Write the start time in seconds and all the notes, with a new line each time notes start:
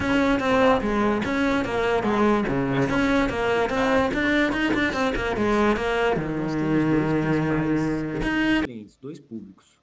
0.00 C#4
0.39 C4
0.81 G#3
1.24 C#4
1.64 A#3
2.03 G#3
2.48 C#3
2.89 C#4
3.29 A#3
3.69 C4
4.13 D4
4.52 D#4
4.74 D4
4.93 C4
5.15 A#3
5.36 G#3
5.76 A#3
6.16 D#3
8.22 D#4